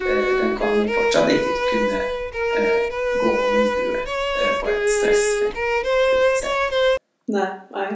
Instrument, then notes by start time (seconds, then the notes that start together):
violin
0.00 F#4
0.60 G#4
0.87 A#4
1.15 B4
2.32 A#4
2.90 B4
4.05 C#5
4.64 G#4
5.54 A#4
5.83 C5
6.42 C#5
6.70 C5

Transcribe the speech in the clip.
den kan fortsatt ikke kunne eh, gå med hjul eh, på et stressfritt eh, sett. Nei, nei.